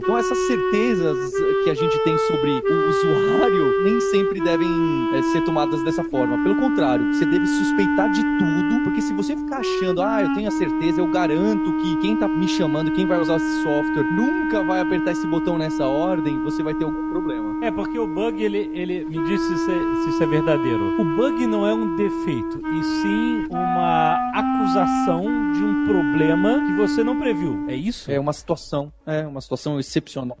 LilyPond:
\new Staff \with { instrumentName = "clarinet" } { \time 4/4 \tempo 4 = 69 fis'4. g'8 a'4 g'4~ | g'4 e'2 d'4~ | d'2. fis'8 cis'8 | dis'1~ |
dis'1~ | dis'2 e'2~ | e'2 dis'4 b4 | c'4 d'2. | }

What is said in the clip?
Então, essas certezas que a gente tem sobre o usuário nem sempre devem é, ser tomadas dessa forma. Pelo contrário, você deve suspeitar de tudo, porque se você ficar achando, ah, eu tenho a certeza, eu garanto que quem tá me chamando, quem vai usar esse software, nunca vai apertar esse botão nessa ordem, você vai ter algum problema. É, porque o bug, ele, ele me disse se isso, é, se isso é verdadeiro. O bug não é um defeito, e sim uma acusação de um problema que você não previu. É isso? É uma situação, é uma situação excepcional.